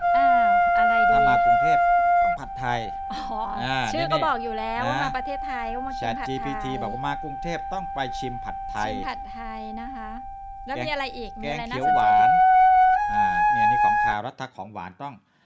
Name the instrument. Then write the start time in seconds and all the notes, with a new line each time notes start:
flute
0.00 F5
2.34 G5
11.80 F#5
12.95 G#5